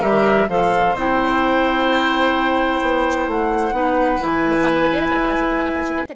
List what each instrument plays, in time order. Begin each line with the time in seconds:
0.00 bassoon G3, clarinet G4, oboe A#4, flute E5
0.48 bassoon F3, clarinet A4, oboe C5, flute F5
0.96 bassoon C4, clarinet E4, flute G5
2.81 bassoon B3
3.27 bassoon A3, flute F#5
3.72 bassoon B3, clarinet D#4, oboe B4
4.20 bassoon E3, clarinet E4, flute G#5
5.12 bassoon E4